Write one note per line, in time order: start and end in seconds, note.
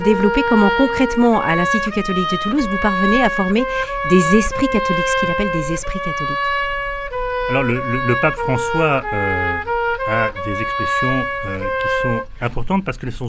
0.00 1.29 A#4
1.32 1.90 C#5
1.90 2.54 D#5
2.57 3.53 C#5
3.56 3.86 C5
3.86 4.50 C#5
4.50 5.79 C5
5.82 7.11 C#5
7.11 7.74 B4
7.74 8.37 C#5
8.37 9.01 A#4
9.02 9.66 G#4
9.66 9.98 A#4
9.98 10.30 C5
10.35 11.59 C#5
11.59 12.23 C5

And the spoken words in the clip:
développer, comment concrètement, à l'Institut catholique de Toulouse, vous parvenez à former des esprits catholiques, ce qu'il appelle des esprits catholiques? Alors, le, pape François à des expressions euh, qui sont importantes parce qu'elles sont